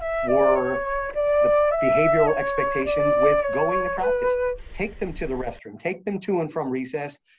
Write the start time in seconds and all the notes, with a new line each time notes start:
0.00 E5
0.28 D5
0.55 C#5
1.14 D5
1.71 E5
2.27 C#5
2.85 D5
3.42 C#5
4.01 B4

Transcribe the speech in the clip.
were behavioral expectations with going to practice. Take them to the restroom, take them to and from recess,